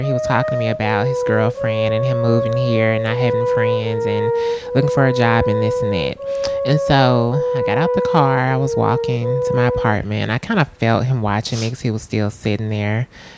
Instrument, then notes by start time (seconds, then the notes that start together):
horn
0.00 D#5
0.80 B4
1.54 C#5
3.07 B4
3.82 A#4
4.62 B4
6.16 C#5
7.28 B4
8.46 A#4
9.20 B4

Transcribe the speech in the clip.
He was talking to me about his girlfriend and him moving here and not having friends and looking for a job and this and that. And so I got out the car. I was walking to my apartment. I kind of felt him watching me because he was still sitting there.